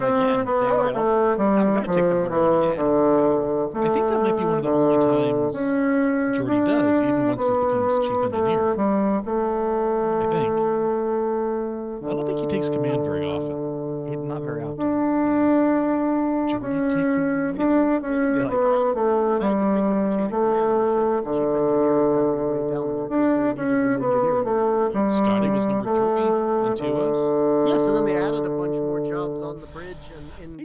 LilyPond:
\new Staff \with { instrumentName = "bassoon" } { \time 4/4 \tempo 4 = 65 c'8 b8 a8 g8 f8 e8 d4 | a4 d4 cis'4 d'4 | b4 a8 g8 a2~ | a4 d2. |
d'2 cis'4 d'8 cis'8 | b8 a8 g4 a4 d4~ | d4 d'8 cis'8 b8 a8 g4 | a4 d2. | }